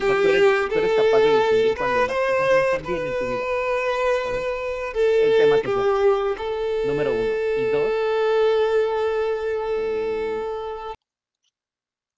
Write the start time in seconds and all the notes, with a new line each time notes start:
0.00 G4
0.69 A4
1.76 B4
2.08 C5
2.84 B4
4.93 A4
5.65 G4
6.37 A4